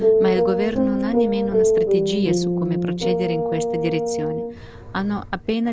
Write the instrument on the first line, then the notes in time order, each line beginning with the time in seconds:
tuba
0.00 A3
0.35 A#3
0.74 C4
1.13 A#3
1.51 A3
1.86 G3
2.25 F3
3.01 A#3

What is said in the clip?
ma il governo non ha nemmeno una strategia su come procedere in questa direzione. Hanno appena